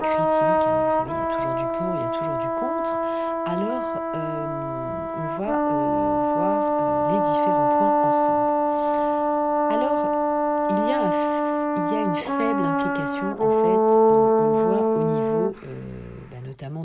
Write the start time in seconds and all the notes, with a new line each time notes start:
0.00 D#4
1.06 E4
5.43 D4
12.27 C#4
13.35 A3